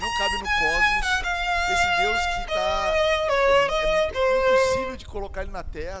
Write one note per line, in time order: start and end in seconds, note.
0.00 0.41 A#5
0.44 1.02 G#5
1.02 1.22 F#5
1.23 2.46 F5
2.48 3.28 D#5
3.28 3.68 C#5
3.68 4.09 D#5
4.13 4.96 C5